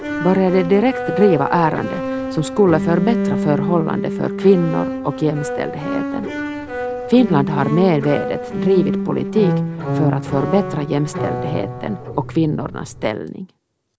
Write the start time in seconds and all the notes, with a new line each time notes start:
0.00 D4
0.44 C4
0.87 B3
1.78 C4
2.70 G3
4.46 C4
5.34 B3
5.79 C#4
6.26 D4
6.68 B3
7.15 G3
7.58 A3
8.06 B3
8.50 G3
9.37 E3
9.83 C#3
10.29 F#3
11.17 B2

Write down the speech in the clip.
började direkt driva ärende som skulle förbättra förhållande för kvinnor och jämställdheten. Finland har medvetet drivit politik för att förbättra jämställdheten och kvinnornas ställning.